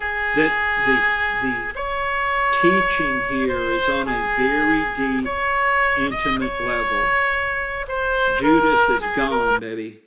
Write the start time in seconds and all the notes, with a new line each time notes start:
0.00 G#4
1.75 C#5
3.48 C5
4.05 G#4
5.24 C#5
6.10 D#5
6.40 C#5
7.87 C5
8.42 A#4
9.01 G#4
9.30 A#4